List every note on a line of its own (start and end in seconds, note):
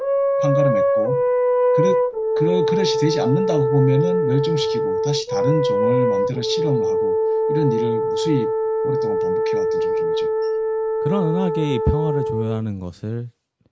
0.00 1.05 C#5
1.05 2.10 B4
2.13 5.27 A4
5.27 6.32 B4
6.33 12.63 A4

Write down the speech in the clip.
판가름 했고 그릇 그 그릇이 되지 않는다고 보면은 멸종시키고 다시 다른 종을 만들어 실험을 하고 이런 일을 무수히 오랫동안 반복해왔던 종족이죠. 그런 은하계의 평화를 조율하는 것을